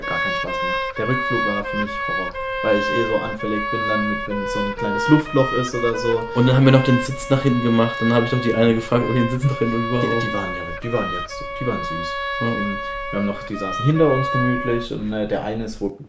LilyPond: \new Staff \with { instrumentName = "oboe" } { \time 4/4 \tempo 4 = 129 cis''4 c''4 cis''4. c''8 | cis''4 c''2~ c''16 cis''8.~ | cis''4~ cis''16 b'4 ais'4 dis''8.~ | dis''16 cis''8 b'8 ais'4 c''4 cis''8.~ |
cis''2.~ cis''16 c''8.~ | c''16 cis''2. dis''8.~ | dis''16 cis''2.~ cis''8.~ | cis''4 dis''4 cis''2 | }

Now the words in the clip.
keinen Spaß gemacht. Der Rückflug war für mich Horror, weil ich eh so anfällig bin dann mit, wenn so ein kleines Luftloch ist oder so. Und dann haben wir noch den Sitz nach hinten gemacht. Dann habe ich doch die eine gefragt, ob ich den Sitz nach hinten und Die, überhaupt. die waren ja, die waren jetzt, die waren süß. Ja. Wir haben noch, die saßen hinter uns gemütlich und äh, der eine ist wohl